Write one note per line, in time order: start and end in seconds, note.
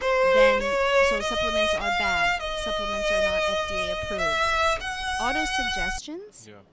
0.01 0.59 C5
0.59 1.19 C#5
1.19 1.79 D#5
1.80 2.39 F5
2.39 4.18 D#5
4.18 4.78 E5
4.80 5.98 F#5